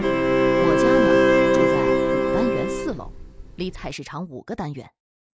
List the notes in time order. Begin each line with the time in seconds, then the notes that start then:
0.00 C3 G3 E4 C5